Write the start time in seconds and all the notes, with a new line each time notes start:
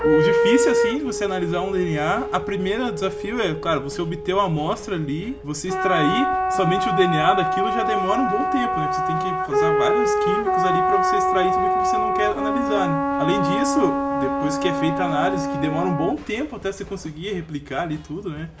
0.00 A#4
0.95 G#4
5.69 F#4
9.51 G#4
10.45 F#4
12.34 C#4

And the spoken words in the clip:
O difícil, assim, de você analisar um DNA, a primeira desafio é, claro, você obter uma amostra ali, você extrair somente o DNA daquilo já demora um bom tempo, né? Você tem que fazer vários químicos ali pra você extrair tudo que você não quer analisar, né? Além disso, depois que é feita a análise, que demora um bom tempo até você conseguir replicar ali tudo, né?